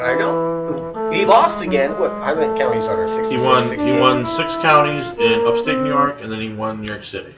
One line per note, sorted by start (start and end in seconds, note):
0.00 0.93 E3
0.93 1.40 A3
1.40 1.64 G#3
1.65 1.85 F#3
1.85 2.32 G#3
2.35 3.75 A3
3.75 4.21 D4
4.22 4.67 E4
4.67 5.14 F4
5.17 5.64 A#3
5.64 6.08 C4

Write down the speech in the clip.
I know he lost again. What? How many counties are there? He Sixty-six. won. He 68? won six counties in upstate New York, and then he won New York City.